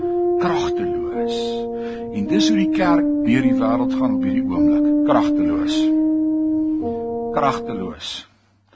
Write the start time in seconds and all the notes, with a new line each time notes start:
0.00 F4
1.12 A#3
2.25 D#4
2.84 D4
3.39 C4
4.53 D4
5.66 D#4
6.81 A#3